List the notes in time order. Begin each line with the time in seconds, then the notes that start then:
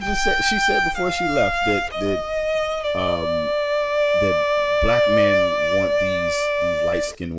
0.00 G5
0.94 F5
1.91 D#5
2.83 D5